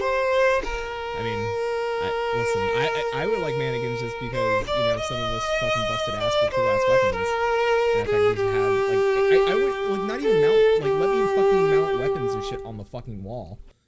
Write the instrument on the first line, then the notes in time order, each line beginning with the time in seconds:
violin
0.00 C5
0.63 A#4
4.33 C5
4.66 D5
4.97 D#5
6.19 D5
6.51 C5
7.12 A#4
8.06 G#4
8.36 G4
10.22 A4
10.82 G4